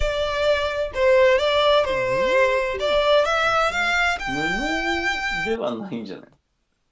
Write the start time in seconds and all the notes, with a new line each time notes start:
0.00 D5
0.94 C5
1.38 D5
1.84 C5
2.79 D5
3.25 E5
3.71 F5
4.19 G5